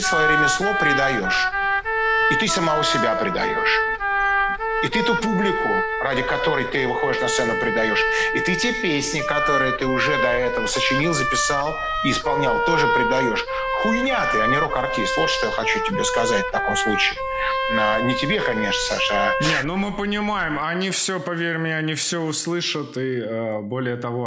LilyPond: \new Staff \with { instrumentName = "oboe" } { \time 4/4 \tempo 4 = 98 fis'4 g'4 fis'8 g'8 a'4 | e'4. a'4 g'4 a'8 | ais'8 a'4. b'4 a'4~ | a'2. d''4 |
c''4 b'8 c''8 d''4 dis''4 | ais'2 c''4 d''4 | c''4. a'8 b'4 g'4 | c''2 b'4 c''4 | }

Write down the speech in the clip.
свое ремесло предаешь. И ты самого себя предаешь. И ты ту публику, ради которой ты выходишь на сцену, предаешь. И ты те песни, которые ты уже до этого сочинил, записал и исполнял, тоже предаешь. Хуйня ты, а не рок-артист. Вот что я хочу тебе сказать в таком случае. Не тебе, конечно, Саша. А... Не, ну мы понимаем, они все, поверь мне, они все услышат, и э, более того,